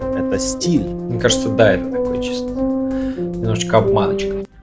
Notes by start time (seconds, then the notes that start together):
0.00 C4
0.62 F3
1.27 C4
1.91 B3
2.55 C4
3.16 F3
3.83 G3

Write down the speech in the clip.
Это стиль. Мне кажется, да, это такой чисто немножечко обманочка.